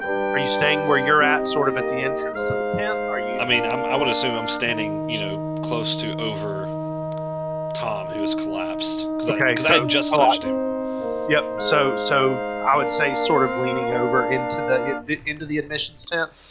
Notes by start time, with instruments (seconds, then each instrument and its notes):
0.00 tuba G3, trombone D4, horn B4, trumpet G5
1.17 tuba C4, trombone D#4, horn G4, trumpet D#5
1.76 tuba A#3
2.32 tuba G#3, horn C5, trumpet F5
3.48 tuba A#3, trombone D4, horn A#4
4.63 tuba D#3, trombone D#4, trumpet G5
8.11 tuba D#4
9.81 tuba D4
10.41 tuba C4, horn C5
11.00 tuba A#3
11.56 tuba G#3, trumpet F5
12.73 tuba A#3, trombone D4, horn A#4
13.29 trombone C4
13.89 trombone D4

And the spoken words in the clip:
Are you staying where you're at, sort of at the entrance to the tent? Are you? I mean, I'm, I would assume I'm standing, you know, close to over Tom, who has collapsed, because I Okay, because I had just oh, I- touched him. Yep. So so I would say sort of leaning over into the into the admissions tent.